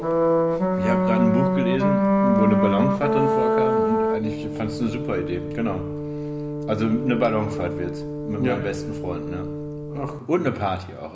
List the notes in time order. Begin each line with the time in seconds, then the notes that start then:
0.00 E3
0.58 F#3
1.78 G3
3.00 A3
4.18 D3